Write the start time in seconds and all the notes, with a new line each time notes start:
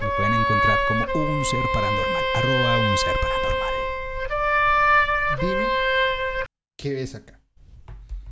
0.00 C#5
1.07 C5
4.29 D5
5.37 C5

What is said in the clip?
Me pueden encontrar como un ser paranormal, arroba un ser paranormal. Dime qué ves acá.